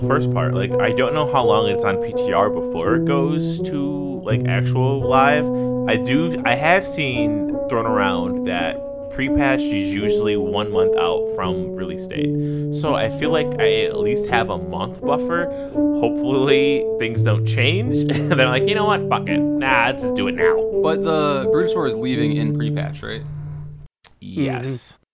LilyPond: \new Staff \with { instrumentName = "tuba" } { \time 4/4 \tempo 4 = 84 b,4 b4 ais4 b4 | e4 fis4 b,4 b4~ | b4 cis'4 d'8 cis'8 b4 | cis'4 d'4 gis4 a4 |
fis4 d4 cis'8 b8 a8 gis8 | fis4 b8 cis'8 d'4 a4 | a,4 d4 g4 d'8 cis'8 | b8 a8 g4 a4 d4 | }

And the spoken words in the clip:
first part. Like, I don't know how long it's on PTR before it goes to like actual live. I do. I have seen thrown around that pre-patch is usually one month out from release date. So I feel like I at least have a month buffer. Hopefully things don't change. and then I'm like, you know what? Fuck it. Nah, let's just do it now. But the Brutosaur is leaving in pre-patch, right? Yes.